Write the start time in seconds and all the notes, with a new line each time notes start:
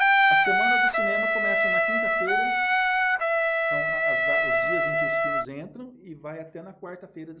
0.00 G5
0.45 F#5
0.93 E5
2.27 F#5
3.20 E5